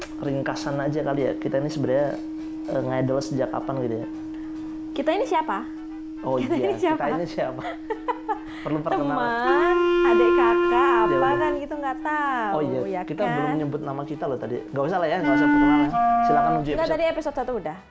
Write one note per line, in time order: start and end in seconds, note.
0.00 9.40 D#4
9.44 11.59 F4
11.59 15.20 D#4
15.20 15.90 D4
15.90 16.62 A#3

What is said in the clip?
ringkasan aja kali ya. Kita ini sebenarnya eh, ngidol sejak kapan gitu ya? Kita ini siapa? Oh Kita iya, ini siapa? kita ini siapa? Perlu perkenalan. Teman, adik kakak, Ya apa udah. kan gitu nggak tahu. Oh iya, ya kita kan? belum nyebut nama kita loh tadi. Gak usah lah ya, gak usah perkenalan. Silakan menuju Enggak episode, tadi episode 1 udah.